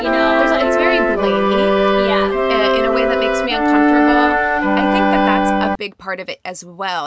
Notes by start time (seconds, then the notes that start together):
0.00 C4 E4 G4 E5
0.59 F4 A4
1.15 G3 G4 B4 D5
2.30 C4 C5 E5
2.91 B4
3.46 D4 A4 F#5
4.61 G3 B4 G5